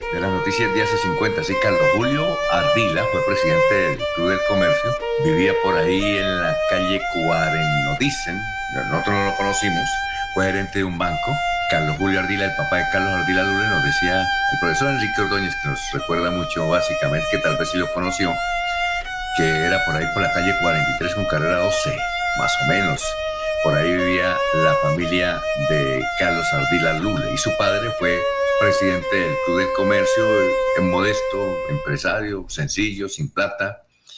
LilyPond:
\new Staff \with { instrumentName = "violin" } { \time 4/4 \tempo 4 = 60 ais'4. c''8 d''4 c''4 | d''4 ais'4 dis''4 f''4 | g''2. f''4 | g''1 |
dis''2 f''4 fis''4 | f''4 dis''4 f''4 dis''4 | cis''4 dis''4 f''4 dis''4 | cis''4 c''2. | }